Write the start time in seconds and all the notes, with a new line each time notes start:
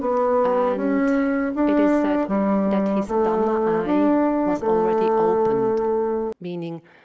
0.00 B3
0.76 C#4
1.55 D4
2.28 G3
3.08 A3
3.84 D4
4.60 A3